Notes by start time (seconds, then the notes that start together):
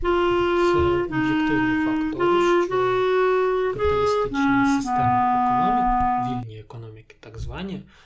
0.02 F4
1.08 D#4
2.16 F4
2.67 F#4
3.75 G#4
4.29 C#4
4.82 B3